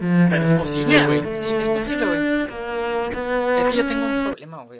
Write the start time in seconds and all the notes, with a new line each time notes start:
0.00 F3
0.30 E3
0.62 D3
1.23 A3
1.86 D4
2.49 A#3
3.13 B3
3.74 C#4